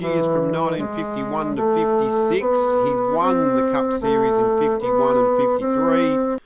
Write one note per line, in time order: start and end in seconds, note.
0.00 0.77 E3
0.77 1.56 G#3
1.56 2.36 A3
2.40 3.20 B3
3.20 4.00 C4
4.00 4.79 A3
4.79 5.59 B3
5.59 6.38 C4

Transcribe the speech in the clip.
years from 1951 to 56. He won the Cup Series in 51 and 53,